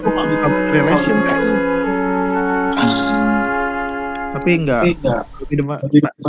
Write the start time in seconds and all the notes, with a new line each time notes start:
0.00 G#3 D#4 G#4 B4
0.47 F#3
0.93 F3 C#4 C#5
1.38 B4
1.83 F#3 A4
2.33 F#4
2.75 C#3 F4 G#4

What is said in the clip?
public, public relation tuh. hmm, Tapi enggak. tapi enggak. Lebih.